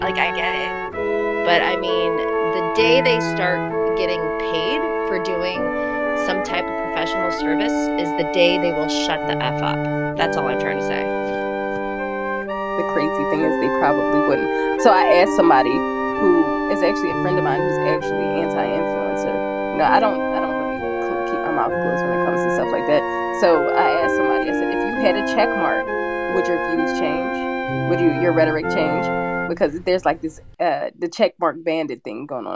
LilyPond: <<
  \new Staff \with { instrumentName = "trumpet" } { \time 4/4 \tempo 4 = 65 cis''4 e''4 cis''4 b'4 | cis''2 d''4 e''4 | fis''2. g''4~ | g''4. ais''4 a''4 g''8 |
a''8 ais''4 a''2 g''8~ | g''2.~ g''8 gis''8~ | gis''8 ais''4 f''8 g''8 gis''4 g''8 | gis''4 g''2 f''4 | }
  \new Staff \with { instrumentName = "flute" } { \time 4/4 a'4 b'4. a'4 gis'8 | a'2~ a'8 gis'8 a'4~ | a'2. b'4~ | b'4 c''8 d''4 c''8 d''8 ais'8 |
c''8 d''2~ d''8 c''8 b'8~ | b'4. c''4 cis''4 c''8~ | c''8 cis''4 c''4 ais'8 c''4~ | c''2~ c''8 ais'8 a'4 | }
  \new Staff \with { instrumentName = "horn" } { \time 4/4 fis'4 e'2.~ | e'2 d'4 e'4 | d'1~ | d'4. g'2~ g'8~ |
g'2~ g'8 fis'4 d'8~ | d'4. dis'4 f'4.~ | f'4. gis'8 g'8 f'8 e'4 | f'2 e'4 c'4 | }
  \new Staff \with { instrumentName = "tuba" } { \time 4/4 fis4 gis4 a4 e4 | a2 b4 cis'4 | d'2 d4 g4~ | g2~ g8 c'8 d'8 dis'8~ |
dis'8 d'8 c'8 d'4 d4 g8~ | g4. c'4 ais4 f8~ | f8 ais4 f'8 dis'8 d'8 c'8 ais8 | gis8 ais8 c'4 c4 f4 | }
>>